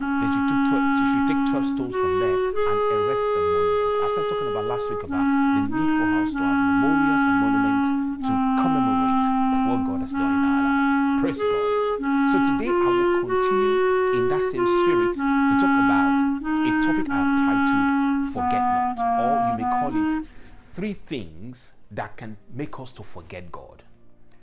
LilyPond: \new Staff \with { instrumentName = "clarinet" } { \time 4/4 \tempo 4 = 95 cis'2. fis'4 | gis'1 | cis'4 dis'4 cis'2~ | cis'4 c'2. |
cis'2 gis'4 cis'4 | f'4 fis'2 f'4 | cis'2 dis'4 cis'4~ | cis'4 b4 ais4 b8 dis'8 | }